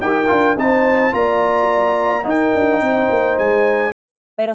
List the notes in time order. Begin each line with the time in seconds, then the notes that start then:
0.00 D#4 G4 A#4 G5
0.26 D4 F4
0.56 C4 D#4 C5 A5
1.12 A#3 F4 D5 A#5
2.23 D#4 A#4 G5
2.54 D4
2.81 C4 C5
3.09 A#3
3.38 G#3 G#5